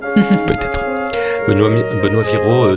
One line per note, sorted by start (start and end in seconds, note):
0.00 0.28 C#4
0.00 0.57 C#4
0.00 0.57 G#4
0.00 1.65 F5
0.28 0.54 D#4
0.54 0.82 C#4
0.54 1.12 G#4
0.54 1.96 C#5
0.85 1.10 C4
1.10 1.38 A#3
1.10 2.22 A#4
1.39 1.67 G#3
1.65 2.20 F#3
1.65 2.75 D#5
1.97 2.08 C5
2.08 2.22 A#4
2.20 2.75 G#3
2.20 2.50 G#4
2.20 2.75 C5
2.50 2.75 D#4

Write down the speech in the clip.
Peut-être. Benoît, Benoît Viraud euh,